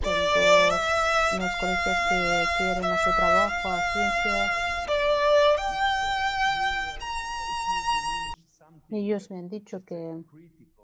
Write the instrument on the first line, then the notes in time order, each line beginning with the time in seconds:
violin
0.03 D5
0.69 E5
1.40 F5
2.82 E5
3.47 F5
4.87 D5
5.57 G5
7.00 A#5